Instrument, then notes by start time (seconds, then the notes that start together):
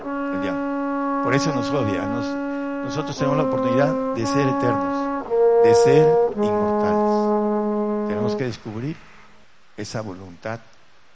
trombone
0.00 C#4
3.15 C4
4.19 C#4
5.26 A#3
6.32 G#3